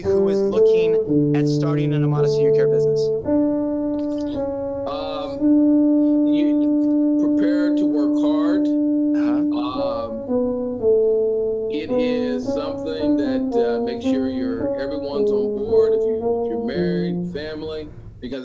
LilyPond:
\new Staff \with { instrumentName = "tuba" } { \time 4/4 \tempo 4 = 111 g4 a4 d2 | a2 d'2 | cis'2 d'2~ | d'1~ |
d'2 cis'4 b4 | a2 b4 cis'4 | d'8 c'8 ais4 c'4 cis'4 | gis4 a4 ais4 f4 | }